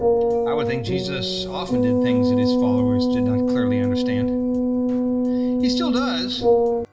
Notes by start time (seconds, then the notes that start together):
0.00 A#3
0.86 F#3
1.69 B3
6.41 A#3